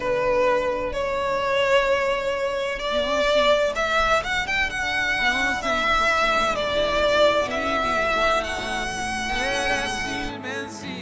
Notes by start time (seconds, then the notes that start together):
0.00 B4
0.92 C#5
2.79 D5
3.75 E5
4.23 F#5
4.47 G5
4.70 F#5
5.62 E5
6.55 D5
7.50 E5
8.43 F#5